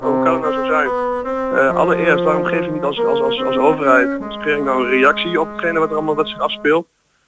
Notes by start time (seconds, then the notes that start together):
0.01 C3
0.42 C4
0.84 B3
1.24 C4
1.68 F3
2.96 A#3
3.36 C4
3.78 C#4
4.19 G#3